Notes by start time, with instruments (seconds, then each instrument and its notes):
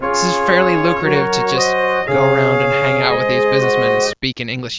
0.00 tuba C#4, trombone F4, horn G#4, trumpet C#5
1.02 tuba F#3, trombone F#4, horn A#4
1.53 horn C5, trumpet D#5
2.05 tuba C#3, trombone G#4, horn C#5, trumpet F5
3.08 tuba G#3, horn C5, trumpet D#5
3.61 trombone F#4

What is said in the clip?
This is fairly lucrative to just go around and hang out with these businessmen and speak in English.